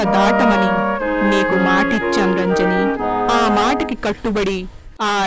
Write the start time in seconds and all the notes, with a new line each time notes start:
0.00 G3 A#3 A#4 D#5
0.51 C#5
0.98 G#3 D#4 G#4 C5
1.47 F3 C#4 C#5
1.99 C#3 F4 A#4
2.47 D#3 D#4 G4
2.73 C#4
2.94 G#2 B3 D#4 G#4